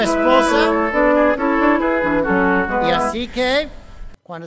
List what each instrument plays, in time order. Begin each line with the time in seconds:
0.00 bassoon G#3, clarinet E4, oboe B4, flute E5
0.47 bassoon A3, flute C#5
0.70 oboe A4
0.91 bassoon B3, clarinet D4, flute D5
1.15 oboe G#4
1.35 bassoon C#4, clarinet E4, oboe A4, flute C#5
1.59 bassoon D4
1.79 bassoon E4, oboe G#4, flute B4
2.01 bassoon E3, clarinet D4
2.22 clarinet C#4, oboe F#4, flute A4
2.28 bassoon F#3
2.66 bassoon G#3, clarinet B3, flute B4
2.92 oboe E4